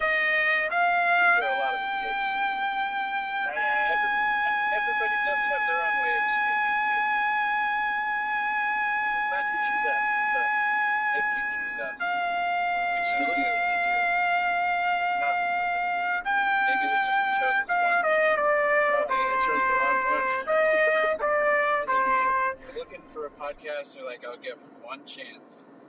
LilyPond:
\new Staff \with { instrumentName = "trumpet" } { \time 4/4 \tempo 4 = 85 dis''4 f''4 g''2~ | g''4 gis''2.~ | gis''1~ | gis''1~ |
gis''4 f''2.~ | f''2. g''4~ | g''4 f''8 dis''8 d''4 c''4~ | c''4 dis''4 d''4 c''4 | }